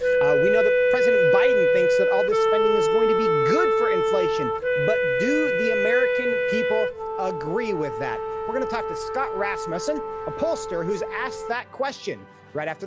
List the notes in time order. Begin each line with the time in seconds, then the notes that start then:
0.00 B4
2.30 A4
4.62 B4
6.91 A4